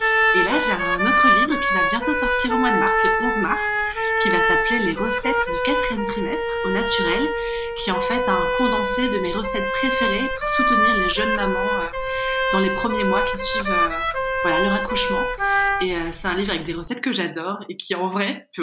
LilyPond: \new Staff \with { instrumentName = "oboe" } { \time 4/4 \tempo 4 = 121 a'4 b'8 cis''8 d''4 cis''4 | b'4 a'2 gis'4 | a'2 b'8 ais'8 b'4 | ais'1 |
b'2. c''4~ | c''4 d''4. c''8 b'4 | c''2 b'4 c''8 d''8 | e''8 c''4. b'4 g'4 | }